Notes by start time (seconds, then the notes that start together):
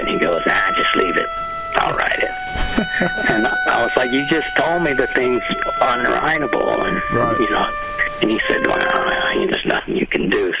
0.00 E5
2.09 F#5
5.22 E5
6.33 D5
8.41 C5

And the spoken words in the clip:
and he goes, ah, just leave it, I'll ride it. and I was like, you just told me the thing's unrideable, and Right. you know, and he said, well, there's nothing you can do.